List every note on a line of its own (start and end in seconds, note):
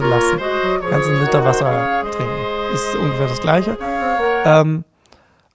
0.00 0.39 A#3
0.00 0.39 F4
0.00 0.37 A#4
0.00 0.41 C#5
0.37 0.59 G#3
0.37 0.80 F#4
0.37 0.78 C5
0.37 0.80 D#5
0.62 0.81 F#3
0.80 1.22 F3
0.80 1.22 G#4
0.80 1.20 C#5
0.80 1.42 C#5
1.20 1.64 D#3
1.20 1.63 F#4
1.20 1.61 F#5
1.44 1.64 C5
1.64 2.01 C#3
1.64 4.18 G#4
1.64 2.05 C#5
1.64 2.03 F5
2.01 3.75 G#3
2.01 3.78 C5
2.01 3.76 D#5
3.79 3.99 C#4
3.79 4.57 C#5
3.79 4.19 F5
3.99 4.16 C4
4.16 4.57 A#3
4.16 4.57 A#4
4.16 4.57 F#5